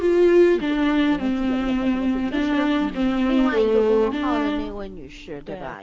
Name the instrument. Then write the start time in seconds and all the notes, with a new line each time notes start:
viola
0.00 F4
0.60 D4
1.18 C4
2.31 D4
2.94 C4
3.52 A3
4.11 D4